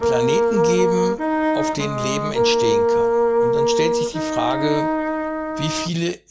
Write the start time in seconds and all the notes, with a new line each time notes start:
0.00 A#3
1.18 D#4
1.78 G#3
2.33 A#3
4.13 D#4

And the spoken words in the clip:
Planeten geben, auf denen Leben entstehen kann. Und dann stellt sich die Frage, wie viele